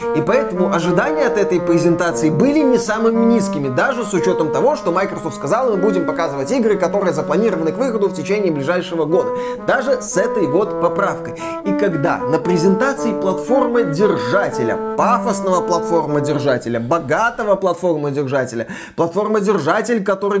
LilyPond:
\new Staff \with { instrumentName = "bassoon" } { \time 4/4 \tempo 4 = 116 ais8 a8 g8 f8 dis4 f4 | ais,4 ais8 gis8 g4 gis4 | ais4 gis2 cis'4 | cis4 fis2.~ |
fis4. b4 gis4 b8~ | b8 e4. e'8 d'8 cis'8 b8 | a4 d4 d'8 cis'8 b4 | a4 g4 a4 d4 | }